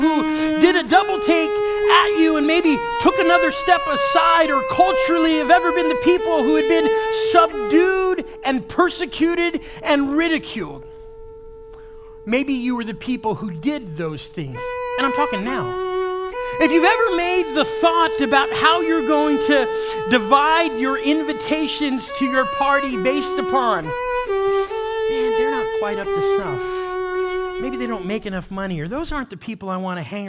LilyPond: \new Staff \with { instrumentName = "violin" } { \time 4/4 \tempo 4 = 68 dis'4 gis'2 ais'8 c''8 | cis''4 c''4 b'4 a'4~ | a'8 gis'8 a'2.~ | a'1~ |
a'8 b'4 fis'4 b'4 a'8~ | a'1~ | a'4 cis''4 fis'4 b'8 g'8 | a'4. g'8 fis'2 | }